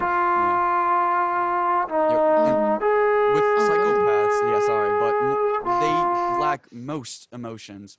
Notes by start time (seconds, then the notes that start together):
0.00 F4
1.88 D#4
2.80 G#4
5.64 F4